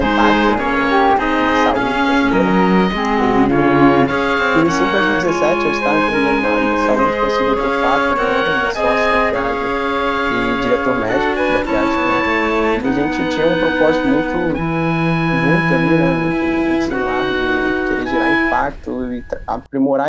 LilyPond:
<<
  \new Staff \with { instrumentName = "oboe" } { \time 4/4 \tempo 4 = 103 c''4 cis''4 dis''4 f''4 | dis''2 cis''4 f''4 | fis''4 gis''2. | dis''4 f''4 fis''4 gis''4 |
f''2. fis''8 gis''8 | a''2 fis''2~ | fis''4 gis''2.~ | gis''4 fis''2 gis''4 | }
  \new Staff \with { instrumentName = "flute" } { \time 4/4 gis'4. g'8 gis'2 | ais'4 gis'8 fis'8 f'4 cis''4~ | cis''2 c''8 ais'8 c''4~ | c''4 cis''2 dis''4 |
cis''2. a'8 b'8 | cis''2 b'2~ | b'1~ | b'1 | }
  \new Staff \with { instrumentName = "clarinet" } { \time 4/4 dis'4 cis'4 dis'4 cis'4~ | cis'4 c'4 cis'4 gis'4 | cis'8 dis'8 f'4 dis'8 cis'8 dis'4 | gis'2 ais'4 gis'4~ |
gis'2. fis'4 | e'2 dis'2~ | dis'4 e'2.~ | e'4 fis'2 e'4 | }
  \new Staff \with { instrumentName = "cello" } { \time 4/4 gis4 ais4 c'4 cis'4 | fis4 gis4 cis4 cis'8 c'8 | ais4 gis2.~ | gis4 cis'4 c'8 ais8 c'4 |
cis'2. d'4 | cis'8 b8 a4 b2~ | b4 e2. | e'4 dis'2 e'4 | }
>>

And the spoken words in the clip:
impacto né, no, na, na saúde brasileira. E iniciei em 2017, já estava empreendendo na área da saúde, conheci o Dr. Fábio Madureira, meu sócio na triagem e diretor médico da triagem também. E a gente tinha um propósito muito junto ali, né, muito, muito similar de querer gerar impacto e aprimorar